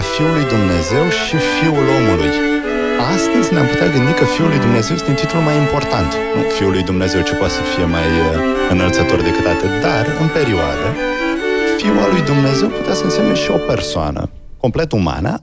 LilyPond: <<
  \new Staff \with { instrumentName = "violin" } { \time 4/4 \tempo 4 = 137 e''2 fis''4 g''4 | e''4 fis''4 e''2 | fis''2 e''2~ | e''1 |
fis''2 g''4 e''8 fis''8 | g''4 a''4 fis''8 g''8 fis''4~ | fis''4 g''4 fis''4 e''4~ | e''4 d''2. | }
  \new Staff \with { instrumentName = "violin" } { \time 4/4 b'4 c''2 b'4 | a'2 gis'4 a'4~ | a'4 b'2 a'4~ | a'1~ |
a'2 b'4 g'4 | c''4 a'2. | d''8 cis''8 b'4 a'4 b'4 | a'8 g'8 fis'2. | }
  \new Staff \with { instrumentName = "viola" } { \time 4/4 g'2 a'4 d'4 | e'4 d'4 b4 e'4 | d'2. cis'4~ | cis'1 |
d'2. c'8 d'8 | e'2 d'2~ | d'4. e'8 fis'8 e'8 d'8 cis'16 b16 | cis'4 a2. | }
  \new Staff \with { instrumentName = "cello" } { \time 4/4 e'8 d'8 c'4 b8 a8 b4 | cis'4 d'2 cis'4 | d'4 b4 g4 a4~ | a1 |
d'4 c'4 b4 c'4 | c4 cis'4 d'4. cis'8 | b8 a8 b8 cis'8 d'4 g4 | a4 d2. | }
>>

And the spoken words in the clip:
Fiul lui Dumnezeu și Fiul omului. Uh, Astăzi ne-am putea gândi că Fiul lui Dumnezeu este titlul mai important. Nu, Fiul lui Dumnezeu ce poate să fie mai uh, înălțător decât atât, dar, în perioadă, Fiul al lui Dumnezeu putea să însemne și o persoană, complet umană,